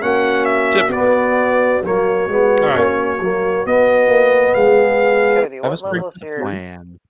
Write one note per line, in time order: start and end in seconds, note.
0.00 0.89 A#3
0.00 0.91 C#4
0.00 4.54 F#4
0.00 0.45 F#5
0.45 0.90 E5
0.89 1.80 B3
0.89 1.83 B3
0.89 1.82 D5
1.83 2.27 F#3
1.83 2.29 A#3
1.83 3.66 C#5
2.27 2.73 G#3
2.27 2.71 B3
2.71 3.20 A#3
2.71 3.17 C#4
3.20 3.65 F#3
3.20 3.66 A#3
3.65 4.07 B3
3.65 5.45 B3
3.65 4.54 D#5
4.07 4.53 A#3
4.54 5.45 G#3
4.54 5.45 G#4
4.54 5.45 F5